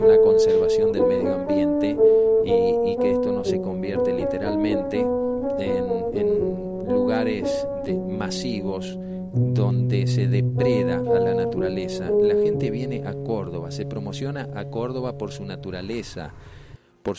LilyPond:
\new Staff \with { instrumentName = "tuba" } { \time 4/4 \tempo 4 = 122 a2 b8 cis'8 d'4 | a4 ais4 b4 fis4 | b8 cis'8 dis'8 cis'8 b4 cis'8 b8 | ais8 gis8 fis4 b4 cis'4 |
fis2. b,4~ | b,4. b4 ais4 fis8~ | fis8 gis4 cis2~ cis8~ | cis1 | }